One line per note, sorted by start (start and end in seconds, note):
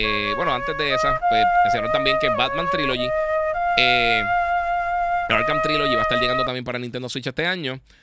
0.02 0.89 C#5
0.89 1.18 D#5
1.21 1.75 F5
1.75 2.34 D#5
2.34 2.93 C#5
2.95 3.53 D#5
3.53 5.29 F5
5.29 6.47 D#5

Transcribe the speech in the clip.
bueno, antes de esa, pues enseñaron también que Batman Trilogy. Eh, Arkham Trilogy va a estar llegando también para Nintendo Switch este año.